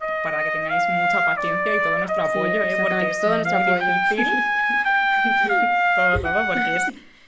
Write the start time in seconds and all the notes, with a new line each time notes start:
0.00 D#5
0.69 F5
1.36 D5
2.08 D#5
3.45 F5
3.80 G5
4.16 G#5
4.84 G5
5.49 F5
6.23 F#5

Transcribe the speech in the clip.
para que tengáis mucha paciencia y todo nuestro Sí, apoyo, ¿eh? porque es todo nuestro muy apoyo. difícil. todo, todo, porque es,